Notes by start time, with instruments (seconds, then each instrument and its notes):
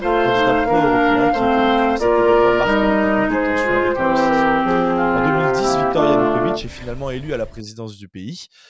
0.00 bassoon A3, clarinet F4, oboe C5, flute F5
0.33 clarinet D#4
0.64 bassoon A#3, clarinet D4, oboe A#4
1.32 bassoon A3, clarinet C4, oboe C5
1.98 bassoon A#3, clarinet F4, oboe A#4, flute D5
2.63 bassoon G3, clarinet D#4, flute D#5
3.28 bassoon G#3, oboe G#4, flute C5
3.63 clarinet F4
3.95 bassoon E3, clarinet C4, oboe G4
4.28 flute A#4
4.64 bassoon F3, flute G#4
4.96 oboe F4
5.28 bassoon C3, flute G4
5.62 clarinet A#3, oboe E4
5.93 bassoon D3, clarinet A3, oboe D4, flute F4